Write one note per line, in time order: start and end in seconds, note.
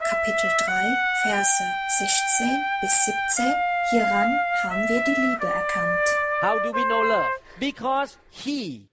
0.00 0.67 E5
0.67 1.33 F#5
1.33 3.35 G5
3.36 4.70 F5
4.70 5.37 E5
5.39 6.73 D5
6.73 7.40 C5